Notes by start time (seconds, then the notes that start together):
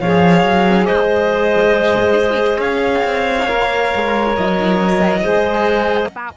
0.00 F3 G#4 C#5 F5
0.43 F#3
0.85 G#3 C5 D#5
2.59 C#4 C#5 F5
3.04 C4
3.45 A#3 A#4
3.95 G#3
4.36 F#3 D#5
5.22 G#3 G#4 C5